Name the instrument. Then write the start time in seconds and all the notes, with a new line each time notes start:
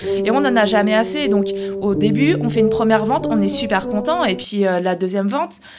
tuba
0.01 G3
0.62 F#3
1.23 G3
1.92 D3
2.53 A3
3.20 D4
3.50 C#4
3.82 B3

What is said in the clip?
Et on n'en a jamais assez. Donc au début, on fait une première vente, on est super content. Et puis euh, la deuxième vente,